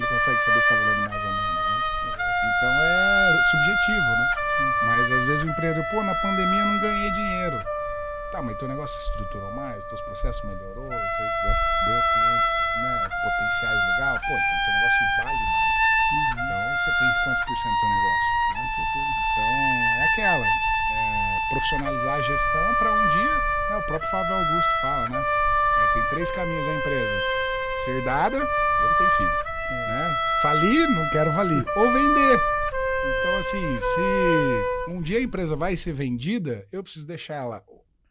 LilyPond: \new Staff \with { instrumentName = "oboe" } { \time 4/4 \tempo 4 = 55 d''4 dis''4 f''2 | d''4 e''2 d''4~ | d''2 e''2 | f''4 g''4 a''4 f''4 |
ais''4 a''2. | d''2 e''4 d''4 | c''2 d''4 e''4~ | e''4 d''4 c''4 b'4 | }